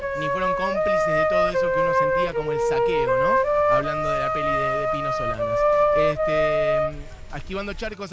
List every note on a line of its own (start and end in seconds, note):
0.00 0.74 C#5
0.74 1.51 D#5
1.53 2.30 C5
2.33 3.06 A#4
3.06 3.43 C5
3.43 3.82 D5
3.82 5.36 D#5
5.37 6.14 D5
6.15 6.92 D#5